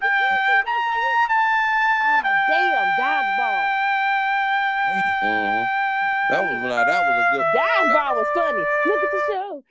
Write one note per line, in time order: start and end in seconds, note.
0.00 0.65 G5
0.65 1.28 A#5
1.28 2.23 A5
2.23 6.75 G5
6.76 7.38 F5
7.38 8.02 E5
8.06 9.35 D5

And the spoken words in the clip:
But anything else like he Oh damn, dodgeball. Damn. Mhm. That was when I, that was a good one. Dodgeball was funny. Look at the show.